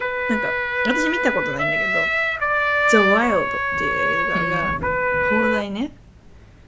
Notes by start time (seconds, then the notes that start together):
0.00 B4
1.58 E5
2.40 D5
3.20 C#5
4.81 B4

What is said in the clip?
なんか私見たことないんだけど「The Wild」っていう映画が 放題ね